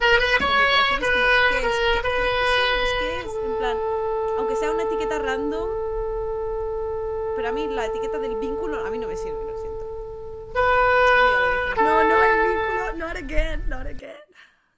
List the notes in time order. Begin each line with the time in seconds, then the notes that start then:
0.01 A#4
0.19 B4
0.40 C#5
1.01 B4
1.62 A#4
2.03 B4
3.24 A4
10.55 B4
11.76 A4